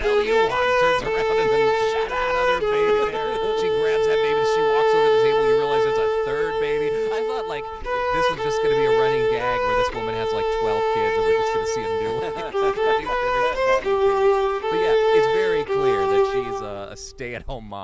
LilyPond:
\new Staff \with { instrumentName = "violin" } { \time 4/4 \tempo 4 = 115 gis'8 a'8 b'4 a'2 | b'4 gis'4 a'2~ | a'1~ | a'2. b'4 |
a'2 b'4 a'4~ | a'1 | g'8 a'8 b'4 c''8 g'4. | a'2 g'2 | }